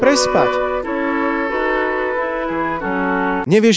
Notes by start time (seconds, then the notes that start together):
0.00 B3 F#4 B4 D5
0.82 C#4 E4 A4 C#5
1.48 D#4 F#4 B4
2.16 E4
2.47 E3 G#4
2.79 F#3 C#4 F#4 A4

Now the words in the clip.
prespať. Nevieš